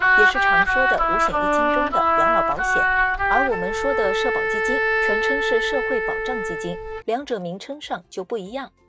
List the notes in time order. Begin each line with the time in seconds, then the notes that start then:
0.00 F#4
0.34 G4
0.65 F#4
0.97 E4
1.31 D4
1.91 E4
2.57 F#4
3.17 G4
3.51 A4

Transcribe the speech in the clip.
也是常说的五险一金中的养老保险，而我们说的社保基金全称是社会保障基金，两者名称上就不一样。